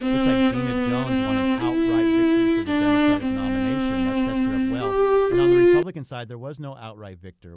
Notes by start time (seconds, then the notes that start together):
0.01 C4
0.53 B3
1.06 C4
1.59 E4
2.66 D4
3.20 C4
4.80 G4
5.31 F4